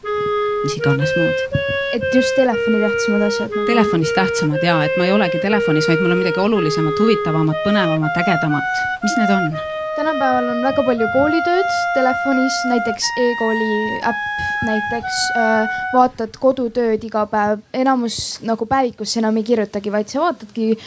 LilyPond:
\new Staff \with { instrumentName = "clarinet" } { \time 4/4 \tempo 4 = 120 gis'4. ais'8 c''4 cis''4 | c''4 ais'2 gis'4 | ais'4 c''2 ais'4~ | ais'4 gis'2 dis''4 |
f''4 fis''4 f''4 dis''4~ | dis''2 f''2~ | f''2 ais''2 | gis''2 fis''2 | }